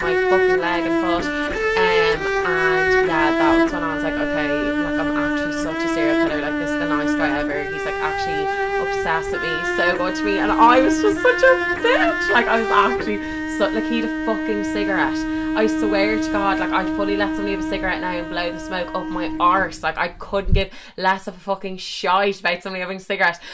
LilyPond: \new Staff \with { instrumentName = "cello" } { \time 4/4 \tempo 4 = 98 fis'4 e'4 d'8 a'4 g'8 | fis'4 e'4 d'2~ | d'4~ d'16 e'4 d'4.~ d'16~ | d'16 g'2. f'8.~ |
f'16 dis'2 f'4 dis'8 f'16~ | f'16 g'4 dis'2~ dis'8.~ | dis'1~ | dis'1 | }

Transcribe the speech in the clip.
my fucking leg and foot. Um, and yeah, that's when I was like, okay, like I'm actually such a serial killer. Like this is the nice guy ever. He's like actually obsessed with me, so good to me, and I was just such a bitch. Like I was actually so like he had a fucking cigarette. I swear to God, like I'd fully let somebody have a cigarette now and blow the smoke up my arse. Like I couldn't give less of a fucking shite about somebody having a cigarette.